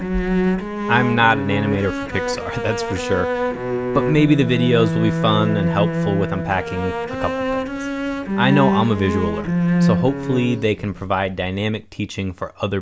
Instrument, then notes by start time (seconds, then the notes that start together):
cello
0.00 F#3
0.59 G#3
1.20 C#3
1.80 C#4
2.10 B3
2.37 A#3
2.96 B3
3.55 B2
4.15 E3
6.51 A#3
7.08 C4
7.66 C#4
8.26 G3
8.85 G#3
9.46 F3
10.05 C#3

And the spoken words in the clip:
I'm not an animator for Pixar, that's for sure, but maybe the videos will be fun and helpful with unpacking a couple things. I know I'm a visual learner, so hopefully they can provide dynamic teaching for other